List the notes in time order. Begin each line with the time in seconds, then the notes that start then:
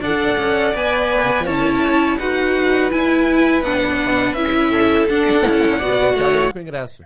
0.00 D4 A4 D5 F#5
0.37 C#4
0.74 B3 B4 G#5
1.45 C#4 E4 C#5 A5
2.18 D#4 F#4 B4 F#5
2.90 E4 G#5
3.62 B3 D4 F#5
4.33 C#4 E4 E5
4.70 A4
5.08 D4 F#5
5.44 C#4 E4
5.78 B3 F#4 D5
6.14 A3 C#5